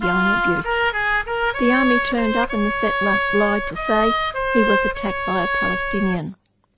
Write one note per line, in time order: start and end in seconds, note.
0.01 0.62 F4
0.64 0.93 A#4
0.93 1.23 G#4
1.26 1.53 A#4
1.53 2.15 C#5
2.16 2.47 C5
2.48 3.72 C#5
3.75 4.34 D#5
4.34 4.94 C5
4.94 6.17 C#5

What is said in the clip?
yelling abuse. The army turned up and the settler lied to say he was attacked by a Palestinian.